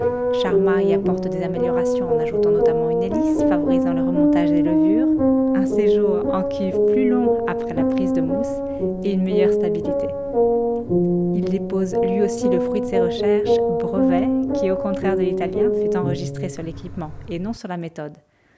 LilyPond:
\new Staff \with { instrumentName = "tuba" } { \time 4/4 \tempo 4 = 116 b4 g4 fis4 b4 | ais8 gis8 ais4 dis'8 d'8 c'4 | d'4 dis'4 c'4 gis4 | cis'4 gis4 ais4 c'4 |
cis'4 fis4 gis4 cis'4 | ais4 f4 fis4 ais4 | b4 ais8 gis8 ais4 c'4 | cis'4 fis4 gis4 cis4 | }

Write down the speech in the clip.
Charma y apporte des améliorations en ajoutant notamment une hélice favorisant le remontage des levures, un séjour en cuve plus long après la prise de mousse et une meilleure stabilité. Il dépose lui aussi le fruit de ses recherches, brevet, qui au contraire de l'italien fut enregistré sur l'équipement et non sur la méthode.